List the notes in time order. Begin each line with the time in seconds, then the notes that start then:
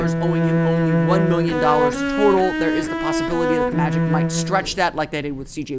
0.00 E3
1.50 B3
1.93 C#4
2.40 D#4
2.86 E4
3.31 B3
3.72 E3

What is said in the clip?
owing him only $1 million total. There is the possibility that the Magic might stretch that like they did with CJ